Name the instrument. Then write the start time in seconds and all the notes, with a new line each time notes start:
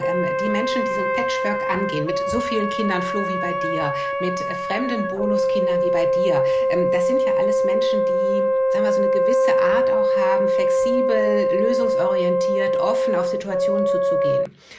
horn
0.00 C5
2.05 C#5
5.18 C5
13.49 C#5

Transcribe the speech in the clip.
Ähm, die Menschen, die so ein Patchwork angehen, mit so vielen Kindern, Flo, wie bei dir, mit äh, fremden Bonuskindern wie bei dir, ähm, das sind ja alles Menschen, die, sagen wir, so eine gewisse Art auch haben, flexibel, lösungsorientiert, offen auf Situationen zuzugehen.